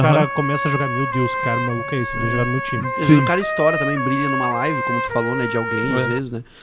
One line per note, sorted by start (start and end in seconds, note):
0.00 1.12 C#5
1.12 1.69 C5
1.69 2.82 C#5
2.83 3.40 C5
3.40 3.96 D#5
3.96 4.52 C#5
4.52 5.09 C5
5.09 6.19 A#4